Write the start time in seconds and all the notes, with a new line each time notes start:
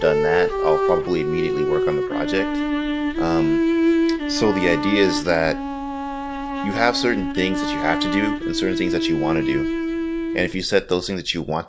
0.00 A4
0.49 G4
1.05 F#4
2.09 D4
3.14 E4
4.19 D4
5.24 C#4
7.34 D4
8.40 E4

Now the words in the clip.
done that, I'll probably immediately work on the project. Um, so the idea is that you have certain things that you have to do and certain things that you want to do. And if you set those things that you want